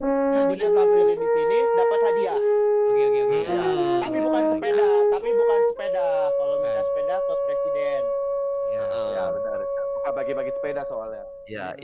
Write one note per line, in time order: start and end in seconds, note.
0.01 0.58 C#4
0.59 1.16 G#4
1.16 2.30 A#4
2.30 3.45 G#4
3.47 3.61 F4
3.61 3.75 F#4
3.75 4.04 F4
4.05 4.61 D#4
4.61 5.19 G#4
5.22 5.75 A#4
5.75 11.52 C#5